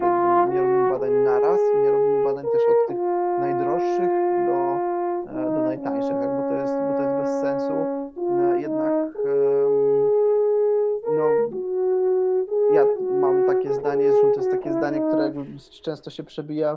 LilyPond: \new Staff \with { instrumentName = "horn" } { \time 4/4 \tempo 4 = 125 f'4 fis'4 gis'2~ | gis'4 ais'4 f'2~ | f'2. dis'4 | cis'1~ |
cis'4 f'4 dis'4 gis'4~ | gis'2. ais'4 | fis'2 gis'4 fis'4~ | fis'8 gis'16 a'16 gis'4 fis'8 e'8 dis'4 | }